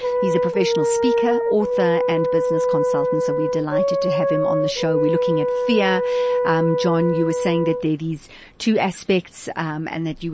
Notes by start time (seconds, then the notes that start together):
0.00 B4
0.53 A#4
1.59 B4
3.68 C#5
4.75 B4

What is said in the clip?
He's a professional speaker, author, and business consultant. So we're delighted to have him on the show. We're looking at fear. Um, John, you were saying that there are these two aspects, um, and that you